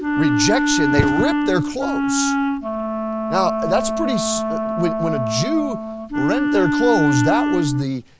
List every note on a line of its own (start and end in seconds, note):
0.00 1.74 D4
1.76 2.60 C#4
2.60 6.08 A3
6.09 7.83 D4